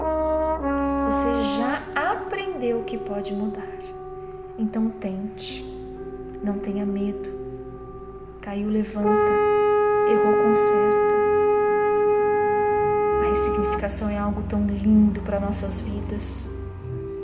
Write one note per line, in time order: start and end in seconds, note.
0.00 0.59 D#4
0.59 1.79 C#4
1.79 8.99 F#4
9.01 13.80 G#4